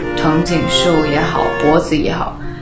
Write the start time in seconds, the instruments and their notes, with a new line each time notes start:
0.00 bassoon A#2, cello D4, horn F4, violin A#4
0.46 bassoon F3, cello C4, violin F5
0.71 horn G4
0.90 cello F4, horn A4
1.32 bassoon A#3, horn A#4, violin C#5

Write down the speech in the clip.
藤井树也好，脖子也好，